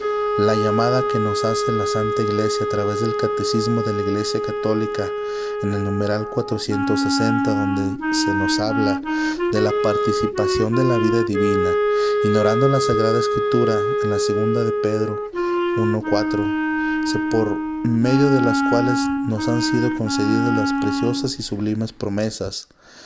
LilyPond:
\new Staff \with { instrumentName = "clarinet" } { \time 4/4 \tempo 4 = 90 gis'1~ | gis'1~ | gis'2 cis'2 | dis'4 cis'8 dis'8 f'16 fis'16 gis'4 fis'8 |
f'4 gis'2.~ | gis'2. f'4 | dis'2. cis'4~ | cis'4 dis'4 cis'2 | }